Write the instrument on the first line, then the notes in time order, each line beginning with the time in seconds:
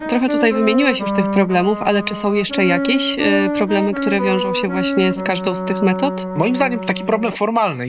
bassoon
0.00 D#4
0.26 D4
0.49 C4
0.98 G3
1.48 G#3
2.48 C#4
3.18 D4
3.67 D#4
3.91 C#4
4.16 B3
4.67 C#4
5.15 F#3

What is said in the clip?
Trochę tutaj wymieniłeś już tych problemów, ale czy są jeszcze jakieś y, problemy, które wiążą się właśnie z każdą z tych metod? Moim zdaniem taki problem formalny.